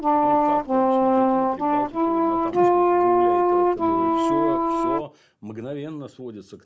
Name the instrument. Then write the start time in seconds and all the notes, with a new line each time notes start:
saxophone
0.00 D4
0.65 C4
1.57 D4
1.91 E4
2.51 F4
3.75 E4